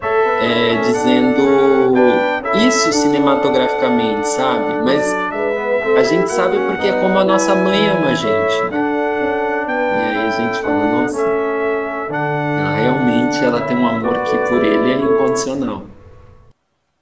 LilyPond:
<<
  \new Staff \with { instrumentName = "trumpet" } { \time 4/4 \tempo 4 = 124 e''2 fis''2 | g''4 e''4 fis''2~ | fis''2 d''4 e''4~ | e''4 fis''2 gis''4~ |
gis''4 e''4 fis''2 | g''2 fis''4 e''4~ | e''4 fis''2. | e''4 d''2 cis''4 | }
  \new Staff \with { instrumentName = "horn" } { \time 4/4 cis''8 b'8 a'2. | b'4 a'2.~ | a'2. b'4 | a'8 g'8 fis'4 b'2~ |
b'4 cis''4 a'2 | b'4 a'2.~ | a'1~ | a'4 b'2 a'4 | }
  \new Staff \with { instrumentName = "trombone" } { \time 4/4 a'4 e'8 cis'8 d'4 cis'4 | d'4 e'4 d'2~ | d'2.~ d'8 b8 | c'8 e'4 cis'8 dis'4 e'4~ |
e'2 d'2~ | d'4 e'4 d'4 cis'4~ | cis'4 d'2. | e'4 fis'4 e'2 | }
  \new Staff \with { instrumentName = "tuba" } { \time 4/4 a8 b8 cis'8 a8 d'4 a4 | b4 cis'4 d'2~ | d'2 fis4 gis4 | a4 ais4 b4 e'4 |
e4 a4 d'4 cis'4 | b4 cis'4 d'4 a4~ | a4 d2 d'4 | cis'4 b8 a8 gis4 a4 | }
>>